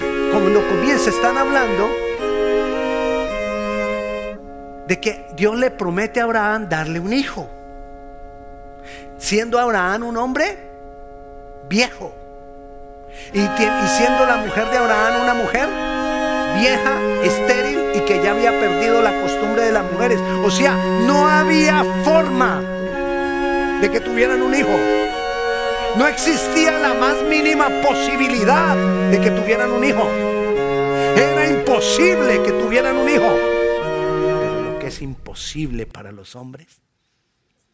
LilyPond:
<<
  \new Staff \with { instrumentName = "violin" } { \time 4/4 \tempo 4 = 55 cis''2 dis''2 | f''1~ | f''1~ | f''16 gis''4 fis''4 gis''4. fis''16~ |
fis''16 f''2 ais''4.~ ais''16~ | ais''4 gis''4 fis''2~ | fis''4 f''4 dis''2 | f''4 dis''4 d''4 dis''4 | }
  \new Staff \with { instrumentName = "violin" } { \time 4/4 gis'4 ais'4 gis'8 ais'8 c''4 | cis''1~ | cis''1~ | cis''16 dis''4 cis''4 dis''4 c''8.~ |
c''16 cis''2.~ cis''8.~ | cis''2~ cis''8 c''8 cis''4 | dis''4. cis''4. c''4 | cis''4 b'4 ais'2 | }
  \new Staff \with { instrumentName = "viola" } { \time 4/4 f'2 dis'4 gis'4~ | gis'1~ | gis'1~ | gis'4~ gis'16 ais'4 dis'4 gis'8.~ |
gis'2~ gis'16 fis'4.~ fis'16~ | fis'4 f'4 fis'8 gis'8 ais'4 | gis'2 ais'4 gis'4~ | gis'4. fis'8 f'4 fis'4 | }
  \new Staff \with { instrumentName = "cello" } { \time 4/4 cis'8 c'8 ais4 c'4 gis4 | cis'1~ | cis'1~ | cis'16 c'4 ais4 c'4 gis8.~ |
gis16 cis'2 fis4.~ fis16~ | fis4 cis'4 dis'4 ais4 | c'4 cis'4 fis4 gis4 | cis4 gis4 ais4 dis4 | }
>>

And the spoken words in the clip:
cuando comienza, están hablando de que Dios le promete a Abraham darle un hijo. Siendo Abraham un hombre viejo. Y, siendo la mujer de Abraham una mujer vieja, estéril y que ya había perdido la costumbre de las mujeres. O sea, no había forma de que tuvieran un hijo. No existía la más mínima posibilidad de que tuvieran un hijo. Era imposible que tuvieran un hijo. Pero lo que es imposible para los hombres